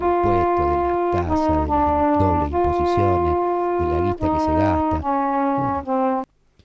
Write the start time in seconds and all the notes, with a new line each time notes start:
0.00 F4
1.25 D#4
1.66 D4
2.48 F4
4.17 D#4
4.99 C#4
5.83 C4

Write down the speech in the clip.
impuestos, de las tasas, de las dobles imposiciones, de la guista que se gasta. Y bueno,